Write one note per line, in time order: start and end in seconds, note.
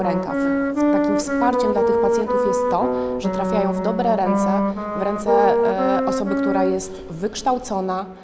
0.00 0.25 F#3
0.27 0.74 C#4
0.74 1.24 D4
1.25 1.49 C#4
1.49 1.74 B3
1.74 2.24 A#3
2.25 2.75 B3
2.76 3.22 B2
3.22 4.22 F#3
4.23 4.73 G3
4.75 5.25 G#3
5.25 5.75 A#3
5.76 6.23 C4
6.23 6.73 C#4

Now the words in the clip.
rękaw. Takim wsparciem dla tych pacjentów jest to, że trafiają w dobre ręce, w ręce e, osoby, która jest wykształcona,